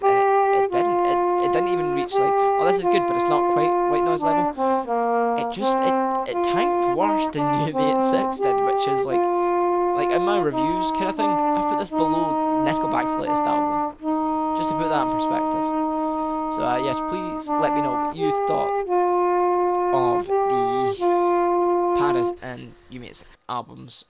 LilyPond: \new Staff \with { instrumentName = "saxophone" } { \time 4/4 \tempo 4 = 86 g'4 f'2 g'4 | f'2 d'8 c'8 ais4 | c'4 f'4 dis'8 d'8 c'4 | g'4 f'2 dis'4 |
d'4 dis'2 d'4 | dis'1~ | dis'4 d'4 g'4 f'4~ | f'4 g'4 f'2 | }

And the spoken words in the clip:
and it, it didn't. It it didn't even reach like, oh, this is good, but it's not quite white noise level. It just it it tanked worse than You Me at Six did, which is like, like in my reviews kind of thing. I put this below Nickelback's latest album, just to put that in perspective. So uh, yes, please let me know what you thought of the PVRIS and You Me at Six albums.